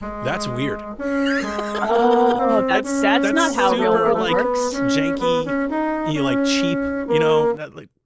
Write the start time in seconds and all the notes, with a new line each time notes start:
0.01 G#3
0.98 C#4
1.42 G#3
1.88 A#3
2.38 C4
2.83 C#4
3.54 B3
3.77 A3
4.04 A#3
4.13 A3
4.25 B3
4.71 C#4
5.19 B3
5.45 C#4
5.69 D#4
6.14 C#4
7.07 A#3